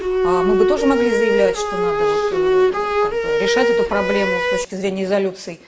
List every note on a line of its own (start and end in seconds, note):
0.00 0.77 F#4
0.77 1.54 A#4
1.54 2.32 G#4
2.32 2.71 F#4
2.73 3.11 G#4
3.11 3.89 A#4
3.90 4.65 B4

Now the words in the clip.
А, мы бы тоже могли заявлять, что надо вот э, как бы решать эту проблему с точки зрения изолюций.